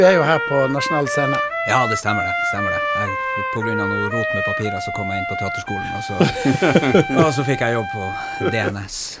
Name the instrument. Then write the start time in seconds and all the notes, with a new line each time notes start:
trumpet
0.01 A#4
0.76 C5
1.04 D5
1.49 E5
2.05 F5
2.55 D5
3.07 C5
3.60 A#4
4.10 D#5
4.63 F5
5.65 G5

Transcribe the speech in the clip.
er jo her på Nasjonal Scene. Ja, det stemmer det. stemmer det. Jeg, på grunn av noe rot med papirer, så kom jeg inn på teaterskolen, og så, og så fikk jeg jobb på DNS.